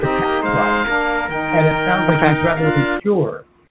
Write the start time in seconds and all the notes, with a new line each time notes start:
0.00 C4 D#4 G4 D#5
0.23 A#3
0.42 G#3 C5 F5
0.85 A#3 D4 A#4
1.28 D#3 D#4 G5
2.15 D#4
2.56 D4 F4 F5